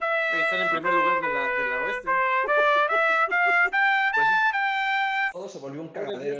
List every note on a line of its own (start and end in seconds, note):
0.00 0.82 E5
0.83 1.21 C5
1.21 2.03 B4
2.06 2.47 C5
2.47 2.88 D5
2.88 3.29 E5
3.30 3.71 F5
3.72 4.12 G5
4.12 4.52 A5
4.52 5.32 G5